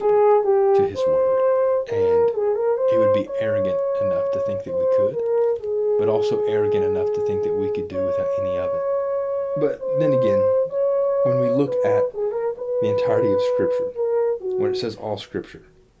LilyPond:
\new Staff \with { instrumentName = "horn" } { \time 4/4 \tempo 4 = 129 gis'4 g'4 c''2 | ais'4 gis'8 ais'8 c''4 cis''4~ | cis''2 c''4 ais'4 | gis'1~ |
gis'4 cis''2.~ | cis''4 c''2 cis''4~ | cis''4 b'4 gis'8 ais'8 b'4~ | b'2 ais'4 fis'4 | }